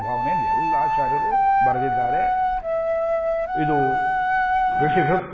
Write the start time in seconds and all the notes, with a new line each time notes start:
0.00 A5
1.30 G5
1.73 F#5
2.61 E5
3.46 F#5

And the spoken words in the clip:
ಭಾವನೆಯಿಂದ ಎಲ್ಲ ಆಚಾರ್ಯರು ಬರೆದಿದ್ದಾರೆ. ಇದು ಋಷಿಭ